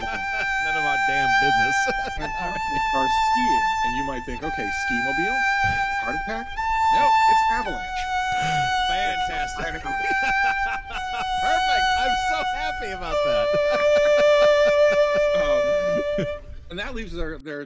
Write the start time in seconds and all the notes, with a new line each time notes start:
0.00 G5
2.21 A5
4.42 G5
6.56 A5
7.65 F#5
9.83 G5
10.92 F#5
13.11 D5